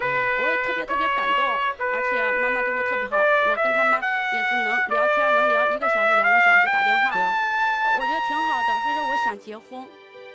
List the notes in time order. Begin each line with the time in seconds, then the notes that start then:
0.00 B4
0.88 C#5
1.79 B4
3.11 D5
3.56 E5
4.01 F#5
4.89 D5
5.81 E5
6.23 F5
6.66 G5
7.11 A5
8.00 A#5